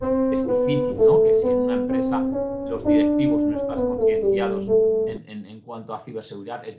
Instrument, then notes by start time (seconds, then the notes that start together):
tuba
0.01 C4
0.47 B3
0.97 A3
1.43 B3
1.89 C4
2.31 C#4
2.84 D4
3.52 C#4
3.76 B3
3.98 A3
4.22 G3
4.67 A3